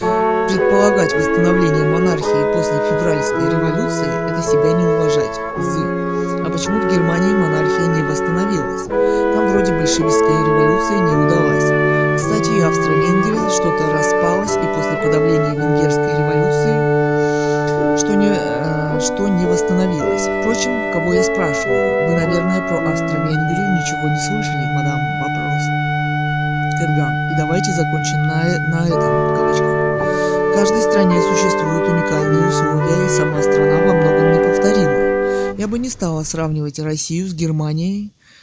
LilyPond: <<
  \new Staff \with { instrumentName = "trumpet" } { \time 4/4 \tempo 4 = 54 cis''2 b'2 | cis''2 a'2 | b'4 cis''4 d''4 cis''4 | d''4 e''4 fis''2~ |
fis''2 e''2~ | e''4 fis''2.~ | fis''2 d''2 | c''8 b'8 a'8 b'8 g'2 | }
  \new Staff \with { instrumentName = "viola" } { \time 4/4 fis'4 e'8 fis'8 gis'2 | a'4 gis'4 fis'2 | e'2 fis'4 g'4 | a'4 b'8 a'2~ a'8~ |
a'4 b'2 a'4~ | a'1~ | a'2 fis'4 a'4~ | a'8 g'4 fis'8 d'2 | }
  \new Staff \with { instrumentName = "trombone" } { \time 4/4 a8 b8 cis'4 dis'4 e'4~ | e'4 cis'2. | b4 a2 e'4 | d'4. cis'8 d'2~ |
d'2. cis'8 b8 | cis'4 d'2.~ | d'2 a4 d'4~ | d'2 b2 | }
  \new Staff \with { instrumentName = "tuba" } { \time 4/4 fis8 gis8 a4 gis4 e4 | a4 f4 fis2 | gis4 a4 d4 e4 | fis4 g8 a8 d2 |
d'8 cis'8 b8 a8 g4 a8 g8 | fis8 e8 d2.~ | d2. fis4 | g4 d4 g2 | }
>>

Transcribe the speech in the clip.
предполагать восстановление монархии после февральской революции, это себя не уважать. Зы. А почему в Германии монархия не восстановилась? Там вроде большевистская революция не удалась. Кстати, и Австро-Венгрия что-то распалась, и после подавления венгерской революции что не, э, что не восстановилось. Впрочем, кого я спрашиваю? Вы, наверное, про Австро-Венгрию ничего не слышали, мадам? Вопрос. Кэтган. И давайте закончим на, на этом, в кавычках. В каждой стране существуют уникальные условия, и сама страна во многом неповторима. Я бы не стала сравнивать Россию с Германией